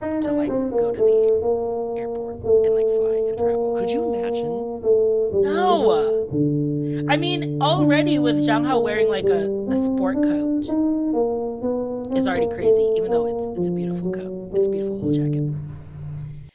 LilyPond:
\new Staff \with { instrumentName = "tuba" } { \time 4/4 \tempo 4 = 124 dis'8 d'8 c'8 ais8 a4 ais4~ | ais4 a2 ais4~ | ais2 a4 g4 | a4 d2. |
d'2 ais8 a8 g4 | c'4 d'4 dis'4 ais4 | b4 c'8 ais8 a4 ais4 | f4 fis4 g4 d4 | }